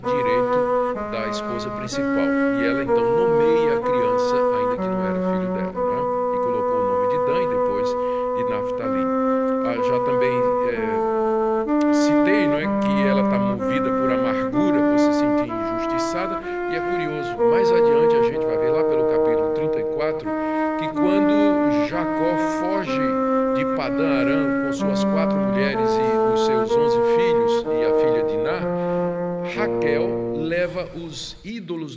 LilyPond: \new Staff \with { instrumentName = "bassoon" } { \time 4/4 \tempo 4 = 63 b4 gis4 cis'4 ais4 | b4 fis4 b2~ | b4~ b16 c'4 b4 a8.~ | a16 d'4 g4 c'4 d'8.~ |
d'16 e'4 f'4 ais4 dis8.~ | dis4~ dis16 dis'8. d'4 dis'4 | c'4 cis'4 g4 a4 | ais4 dis4 f4 ais,4 | }